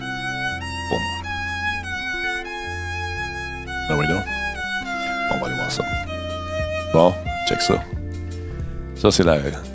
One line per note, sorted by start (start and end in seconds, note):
0.00 0.60 F#5
0.60 1.21 A#5
1.23 1.83 G#5
1.83 2.44 F#5
2.44 3.65 G#5
3.67 4.26 F#5
4.26 4.55 G#5
4.55 4.85 F#5
4.85 5.43 F5
5.43 5.73 F#5
5.75 6.06 F5
6.06 7.24 D#5
7.24 7.85 F5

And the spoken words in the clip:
Bon. Ah oui, non. On va aller voir ça. Bon, check ça. Ça, c'est la